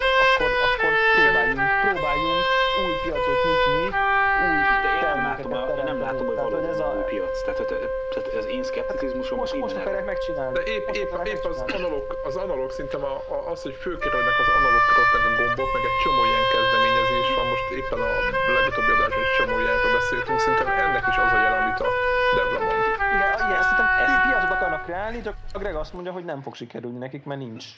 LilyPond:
\new Staff \with { instrumentName = "oboe" } { \time 4/4 \tempo 4 = 77 c''8 b'8 a'4 g'8 c''4. | b'4 g'2 c''4~ | c''1~ | c''1~ |
c''2 d''2 | c''2. b'8 c''8 | d''8 c''8 b'4 a'8 g'8 fis'4 | b'4 a'8 g'8 fis'2 | }